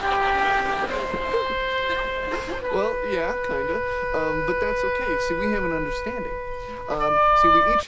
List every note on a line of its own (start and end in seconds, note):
0.00 0.87 G4
0.89 2.62 C5
2.62 6.97 B4
6.99 7.83 D5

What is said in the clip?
Well, yeah, kinda. Um, but that's okay. See, we have an understanding. Um, see, we each